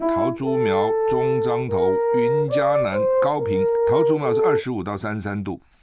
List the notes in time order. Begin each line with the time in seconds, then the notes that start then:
0.00 E4
0.43 A4
1.69 A#4
2.49 D5
2.91 C5
3.37 A#4
4.21 A4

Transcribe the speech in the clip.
桃竹苗、中彰投、云嘉南、高屏，桃竹苗是二十五到三十三度。